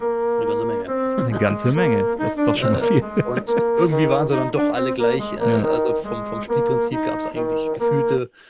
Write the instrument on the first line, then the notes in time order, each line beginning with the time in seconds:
bassoon
0.00 A#3
0.87 C4
1.29 G#3
1.74 A#3
2.17 D#4
2.35 D4
2.61 C4
2.80 A#3
3.00 G#3
3.46 A#3
3.88 D#3
4.30 D#4
4.56 D4
4.74 C4
4.98 A#3
5.17 G#3
5.38 A#3
5.61 D#3
6.03 G#3
6.47 A#3
6.90 D#4
7.33 D#3
7.79 A#3